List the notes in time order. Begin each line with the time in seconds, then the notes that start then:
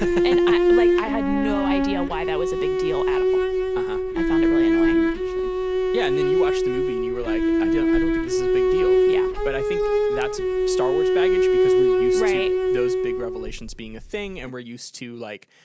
0.00 F4
1.04 C#4
2.11 F#4
4.15 E4
5.15 F#4
7.25 E4
8.27 F#4
9.35 G#4
10.37 F#4